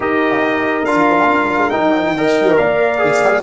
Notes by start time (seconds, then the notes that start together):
0.00 D#4 G4 A#4 D#5
0.84 D4 F4 F5
1.70 D#4 G5
2.17 A#4 D#5
2.56 A#3 D5 F5
2.98 G#4